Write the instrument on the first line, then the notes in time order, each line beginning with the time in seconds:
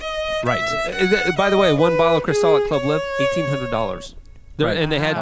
violin
0.00 D#5
0.46 E5
0.91 F#5
1.36 D#5
1.78 B4
2.28 G#4
2.71 C#5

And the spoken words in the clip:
Right. Uh, By the way, one bottle of Cristal at Club Live, eighteen hundred dollars. Right. And they had Wow.